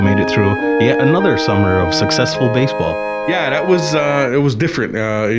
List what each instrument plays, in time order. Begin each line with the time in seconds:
0.00 tuba C4, trombone D#4, horn G#4, trumpet G#5
0.58 trombone A#3, tuba D4, horn A#4
1.18 tuba D#4, trombone D#4, trumpet G5
1.76 tuba D#3
2.31 tuba G#3, horn C5, trumpet G#5